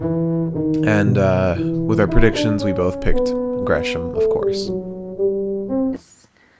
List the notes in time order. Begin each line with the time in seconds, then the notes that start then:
0.00 E3
0.54 D#3
1.05 B2
1.55 E3
2.08 E4
2.35 D4
2.57 C#4
3.12 B3
4.14 A3
4.40 G3
4.66 F#3
5.17 G3
5.68 C4